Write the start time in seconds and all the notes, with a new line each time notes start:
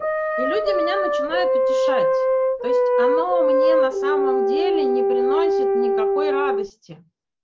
0.00 D#5
0.65 D5
1.30 C5
2.60 B4
3.28 C5
3.91 G4